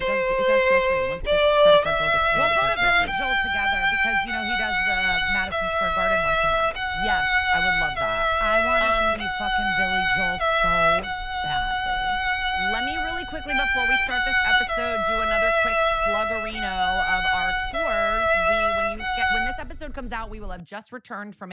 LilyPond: \new Staff \with { instrumentName = "violin" } { \time 4/4 \tempo 4 = 98 c''2 d''4 e''4~ | e''8 f''8 g''2 fis''4~ | fis''4 e''2 fis''4~ | fis''4 e''2 fis''4~ |
fis''4 e''4 fis''2~ | fis''2 g''4 fis''4 | e''2. fis''4~ | fis''4 e''2 fis''4 | }